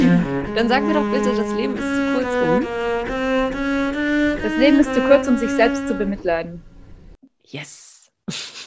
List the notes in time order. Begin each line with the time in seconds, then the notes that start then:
0.00 F3
0.22 C#3
0.45 G#3
1.78 C#4
2.22 B3
2.62 A#3
3.08 C4
3.52 C#4
3.93 D4
4.39 D#4
4.84 C4
5.24 C#4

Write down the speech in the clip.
dann sagen wir doch bitte, das Leben ist zu kurz um. Das Leben ist zu kurz, um sich selbst zu bemitleiden. Yes.